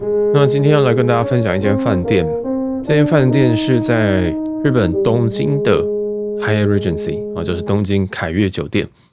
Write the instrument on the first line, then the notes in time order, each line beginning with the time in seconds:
tuba
0.00 G#3
1.20 C#4
1.62 C4
2.04 A#3
2.43 C4
2.86 D4
3.29 D#4
4.92 G3
5.31 G#3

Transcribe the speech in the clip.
那今天要来跟大家分享一间饭店，这间饭店是在日本东京的 Hyatt Regency 啊，就是东京凯悦酒店。